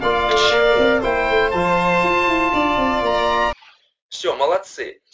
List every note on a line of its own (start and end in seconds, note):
0.00 0.27 A#3
0.00 0.51 F4
0.00 1.00 D5
0.00 1.01 F5
0.27 0.49 A3
0.49 0.74 A#3
0.49 1.02 A#4
0.77 1.03 C4
1.00 1.29 A#3
1.00 1.52 E4
1.00 2.51 C5
1.00 1.50 G5
1.29 1.53 A3
1.50 2.03 F3
1.50 3.53 F4
1.50 3.01 A5
2.03 2.26 F4
2.26 2.51 E4
2.53 2.76 D4
2.53 3.53 D5
2.76 3.01 C4
3.01 3.52 A#3
3.01 3.53 A#5